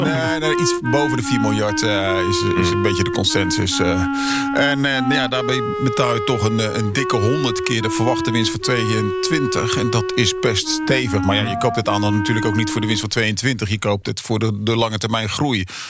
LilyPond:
\new Staff \with { instrumentName = "clarinet" } { \time 4/4 \tempo 4 = 147 cis'8 dis'8 f'4 dis'4 cis'4 | dis'4 f'2. | dis'4 cis'2. | c'4 gis'2.~ |
gis'4 fis'2 e'4~ | e'4 fis'2.~ | fis'2 dis'4 cis'4 | ais4 dis'2. | }